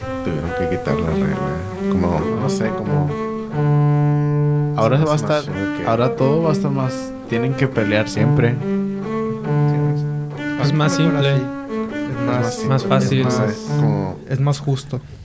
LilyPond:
\new Staff \with { instrumentName = "double bass" } { \time 4/4 \tempo 4 = 136 c'4 b4 a8 g8 fis4 | g4 a8 g8 fis8 d8 a4 | d1~ | d8 d'4 ais8 a8 g4 c'8~ |
c'8 ais8 c'8 d'4 d4 g8~ | g8 a4 d2 d'8~ | d'8 cis'2 a8 d'8 cis'8 | b8 a8 g4 a4 d4 | }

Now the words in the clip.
tuvieron que quitar la regla. Como, no, No. sé, como... Ahora Se va a estar... que- Ahora todo va a estar más... Tienen que pelear siempre. Sí, es, Es más simple. Es es más, simple, más fácil. Más- como... es más justo.